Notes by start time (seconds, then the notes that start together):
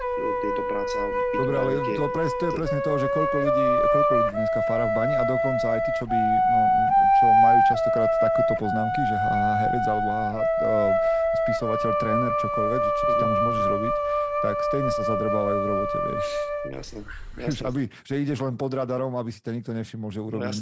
0.00 B4
2.64 C#5
3.44 D5
4.32 E5
6.06 F#5
6.89 G5
7.73 E5
8.61 F#5
10.32 E5
11.60 D5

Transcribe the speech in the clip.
je to práca. Dobre, ale to, pres, to je presne to, že koľko ľudí, koľko ľudí dneska fára v bani a dokonca aj tí, čo, by, čo majú častokrát takéto poznámky, že ha, herec alebo ha, ha, spisovateľ, tréner, čokoľvek, že čo ty tam mhm. už môžeš robiť, tak stejne sa zadrbávajú v robote, vieš. Jasné. jasné. Aby, že ideš len pod radarom, aby si to nikto nevšimol, že urobíš.